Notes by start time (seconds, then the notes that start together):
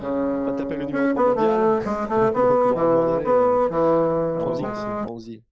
0.00 C#3
0.91 C#4
1.16 B3
1.34 A3
1.85 G#3
2.09 A3
2.33 B3
2.74 E3
3.24 B3
3.69 E3
4.60 G#3